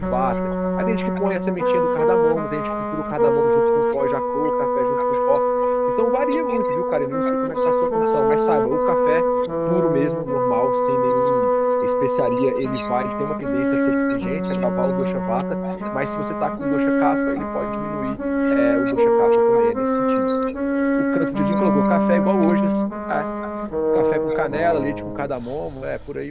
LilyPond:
\new Staff \with { instrumentName = "bassoon" } { \time 4/4 \tempo 4 = 76 fis2 b8 ais8 gis4 | ais4 b2.~ | b4 c'8 b8 a4 b4 | e4 b2. |
gis4 cis'4 fis2 | gis4 cis'4 gis4 cis'4 | ais4 c'4 cis'4 g4~ | g4 gis4 dis4 gis,4 | }